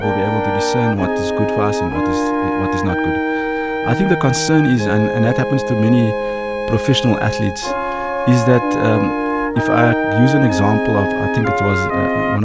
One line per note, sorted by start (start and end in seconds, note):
0.00 0.96 A#3
0.00 0.96 D4
0.00 0.95 A#4
0.00 0.95 G5
0.96 1.92 C4
0.96 1.91 D#4
0.96 1.91 G#4
0.96 2.87 G#5
1.91 2.87 D4
1.91 2.88 F4
1.91 4.77 A#4
2.87 3.82 D#4
2.87 7.62 D#4
2.87 4.77 G5
3.82 4.74 D#3
4.74 7.60 G#3
4.74 7.62 C5
4.74 9.53 G#5
7.62 8.59 C#4
7.62 9.52 F4
7.62 8.57 C#5
8.59 9.55 D4
8.59 9.06 B4
9.06 10.49 A#4
9.55 10.47 D#4
9.55 11.44 D#4
9.55 10.48 G5
10.47 11.42 C4
10.47 12.38 G#4
10.47 11.43 G#5
11.43 11.90 C#4
11.43 12.38 F4
11.43 11.89 F5
11.89 12.38 C4
11.89 12.37 D#5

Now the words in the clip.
will be able to discern what is good for us and what is what is not good. I think the concern is, and, and that happens to many professional athletes is that um, if I use an example of, I think it was uh, uh one